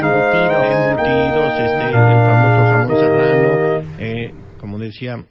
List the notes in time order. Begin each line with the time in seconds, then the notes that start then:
0.00 G#3 D#4 C5 F5
0.49 G5
0.70 G#5
0.97 A#3 A#4 G5
1.92 A#2 D4 F5
2.39 G#4
2.85 D#3 A#3 G4 D#5